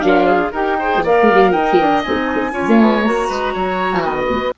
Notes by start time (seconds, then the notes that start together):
0.00 D4 A#4 F5
0.06 F4
0.26 G#4
0.51 D#4 G4 A#4 G5
0.79 G#4 C5
1.03 A#3 A#4 D5 F5
1.51 D#4 D#5 G5
1.80 D4
2.03 C4 D#4 G#5
2.51 C#4 F4 C#5
2.80 B3
3.03 A#3 F#4 A#5
3.28 G#3 B4
3.53 F#3 C#5
4.03 B3 B4 D#5